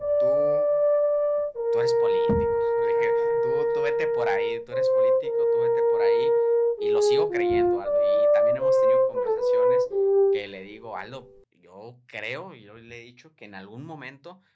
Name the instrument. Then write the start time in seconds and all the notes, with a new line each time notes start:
horn
0.00 D5
1.55 A#4
4.71 C5
5.23 A#4
6.77 G#4
7.29 F4
7.84 D5
8.59 C5
9.13 B4
9.26 A4
9.37 B4
9.91 G4